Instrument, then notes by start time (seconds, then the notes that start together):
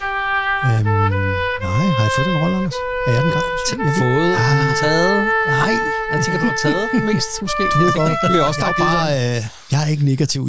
oboe
0.00 G4
0.85 A4
1.10 B4
1.59 C5
2.71 B4
3.78 A4
7.46 D5
7.98 E5
8.50 D5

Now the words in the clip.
Øhm, nej, har jeg fået den rolle, Anders? Er jeg den gamle? Jeg Fået, Ah. taget. Nej. Jeg tænker, du har taget den mest, måske. Du ved jeg tænker godt, ikke, også jeg, er bare, øh, jeg er ikke negativ,